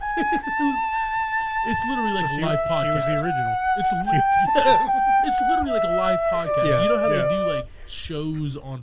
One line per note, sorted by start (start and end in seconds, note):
0.00 0.41 G#5
0.42 2.43 A5
2.43 3.22 E5
3.22 4.03 F#5
4.05 4.45 G5
4.45 4.86 A5
4.86 5.24 G5
5.24 5.65 F#5
5.65 6.44 E5
6.44 7.66 D5